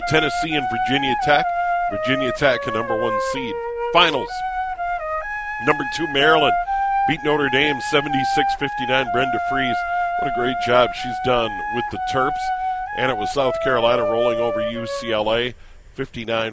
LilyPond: \new Staff \with { instrumentName = "flute" } { \time 4/4 \tempo 4 = 126 f''4 fis''4 gis''8 fis''8 f''4 | dis''4 cis''4 c''4 ais'4~ | ais'4 fis''4 f''8 dis''8 gis''4~ | gis''4 f''4 g''4 gis''4~ |
gis''4 g''4 gis''4 f''4~ | f''2. fis''4 | gis''4 fis''2 gis''8 fis''8 | e''4 d''2 cis''4 | }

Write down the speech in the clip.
Tennessee and Virginia Tech. Virginia Tech, a number one seed. Finals. Number two, Maryland beat Notre Dame 76 59. Brenda Frese, what a great job she's done with the Terps. And it was South Carolina rolling over UCLA 59